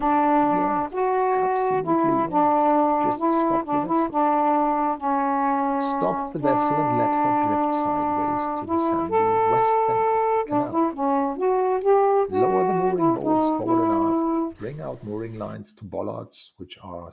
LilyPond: \new Staff \with { instrumentName = "saxophone" } { \time 4/4 \tempo 4 = 132 d'2 fis'2 | e'4 d'2 e'4 | d'8 e'8 d'2 cis'4~ | cis'2 d'2~ |
d'2. e'4 | a'2. d'8 e'8 | cis'4 fis'4 g'4 fis'4~ | fis'8 e'8 dis'4 e'2 | }